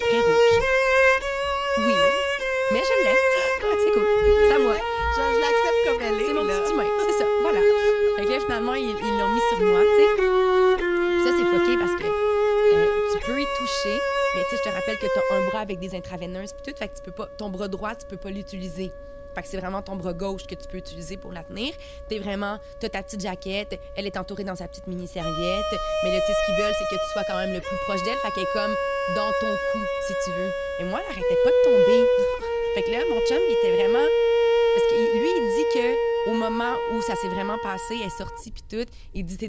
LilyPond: \new Staff \with { instrumentName = "violin" } { \time 4/4 \tempo 4 = 50 ais'8 c''8 cis''4 c''4 gis'4 | ais'4 gis'2~ gis'8 ais'8 | gis'8 fis'8 f'4 gis'4 cis''4~ | cis''8 c''8 cis''2.~ |
cis''1~ | cis''4 dis''2 cis''4~ | cis''2 b'4 ais'4~ | ais'1 | }